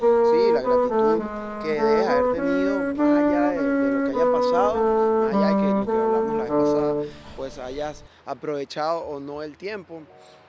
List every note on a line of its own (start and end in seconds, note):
0.00 0.59 A#3
0.63 0.88 B3
0.88 1.17 A3
1.17 1.76 G#3
1.76 2.05 A3
2.05 2.34 B3
2.36 2.95 C#4
2.97 3.54 D4
3.54 4.12 C#4
4.12 4.71 B3
4.72 5.30 A3
5.30 5.85 G3
5.85 6.44 A3
6.47 7.06 D3